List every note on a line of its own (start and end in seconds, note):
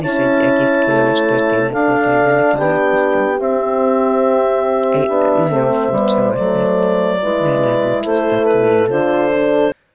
0.00 0.86 C#4
0.00 1.69 E4
0.00 1.69 C#5
0.00 1.72 A5
0.86 1.71 A3
1.69 3.38 D4
1.69 2.57 D4
1.69 2.54 A4
1.69 2.57 F5
2.56 3.39 B3
2.56 5.52 G4
2.56 3.40 G5
3.39 5.08 C4
3.39 6.34 E5
5.08 5.49 B3
5.08 5.49 D4
5.49 5.91 A3
5.49 5.91 C4
5.49 7.21 C5
5.91 6.33 G3
5.91 6.34 B3
6.34 7.23 F#3
6.34 7.19 A3
6.34 8.03 D5
7.21 8.05 G#3
7.21 8.89 E4
7.21 8.03 B4
8.03 8.90 A3
8.03 9.72 A4
8.03 8.45 C5
8.45 8.87 B4
8.89 9.72 D3
8.89 9.31 F4
8.89 9.72 C5
9.32 9.72 D4